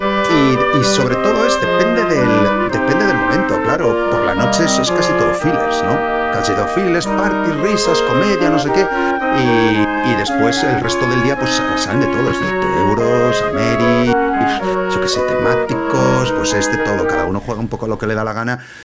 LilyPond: <<
  \new Staff \with { instrumentName = "flute" } { \time 4/4 \tempo 4 = 111 d''2 dis''8 d''8 dis''4 | d''4 c''2 d''4 | dis''4 d''4 dis''2~ | dis''2.~ dis''8 f''8 |
g''2 gis''4 f''8 fis''8 | gis''2. ais''4 | dis''4 e''4 fis''4 cis''4 | dis''4 cis''4 b'4 ais'4 | }
  \new Staff \with { instrumentName = "oboe" } { \time 4/4 b'4 d''8 b'8 c''2 | b'4 g'4. a'8 ais'4~ | ais'4 gis'4 g'2~ | g'4 ais'4 c''2 |
ais'4 dis''8 cis''8 c''4 gis'4 | cis''4 dis''4 cis''2 | c''4 cis''4 fis'8 gis'8 ais'4 | b'4 ais'4. gis'4 g'8 | }
  \new Staff \with { instrumentName = "clarinet" } { \time 4/4 g'2. gis'8 f'8 | d'8 dis'16 f'16 dis'2 f'4 | ais8 c'8 f'4 ais2~ | ais4 dis'4 gis'2 |
g'8 f'8 dis'2 cis'8 dis'8 | f'4 dis'4 f'4 fis'4 | gis'2 cis'4 fis'4~ | fis'4 e'4 dis'2 | }
  \new Staff \with { instrumentName = "bassoon" } { \time 4/4 g8 a8 b8 g8 c'4 f4 | g4 c4 c'4 ais8 gis8 | g4 f4 dis2~ | dis4 g4 gis8 ais8 c'8 d'8 |
dis'8 cis'8 c'8 ais8 gis4 cis'4 | cis4 c'4 cis'4 fis4 | gis4 cis'8 b8 ais8 gis8 fis4 | b8 ais8 gis8 g8 gis4 dis4 | }
>>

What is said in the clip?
Y, y sobre todo es, depende del, depende del momento, claro. Por la noche es, casi todo fillers, ¿no? Casi todo fillers, party, risas, comedia, no sé qué. Y, y después el resto del día, pues salen de todos, de, de euros, Ameri, yo qué sé, temáticos, pues es de todo. Cada uno juega un poco lo que le da la gana